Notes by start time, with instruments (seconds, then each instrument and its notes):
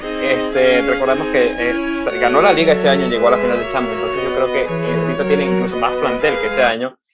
0.00 cello C4, viola D#4, violin G#4 D#5
0.52 viola C#4, cello C#4, violin F5
1.04 cello C4, viola D#4, violin G#5
1.57 cello C#4, viola E4, violin C#5
2.07 cello A3, viola F#4, violin F#5
2.58 cello F#3, viola A4, violin E5
3.12 cello G#3, viola G#4, violin B4
3.61 cello A#3, viola F#4, violin C#5
4.15 cello B3, violin D#5
4.40 violin B4
4.64 cello E3, viola G#4, violin C#5
5.16 cello F#3, viola F#4, violin A#4
5.70 cello B3, violin B4 D#5
6.20 cello A#3, viola G#4, violin F5
6.47 cello G#3